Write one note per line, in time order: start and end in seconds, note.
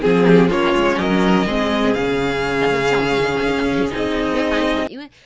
0.00 0.50 F3
0.00 0.49 C4
0.00 0.25 G#4
0.00 0.50 G#4
0.27 0.48 G4
0.48 0.74 A#3
0.48 1.47 C#4
0.48 0.97 F4
0.48 0.98 C#5
0.75 0.97 G#3
0.97 1.45 F#3
0.97 1.46 A#4
0.97 1.93 D#5
1.45 1.94 G#3
1.45 1.96 C4
1.45 4.87 G#4
1.93 3.40 C#3
1.93 3.90 C#4
1.93 3.89 F5
3.40 3.89 C#4
3.90 4.87 C4
3.90 4.87 D#4
3.90 4.87 D#5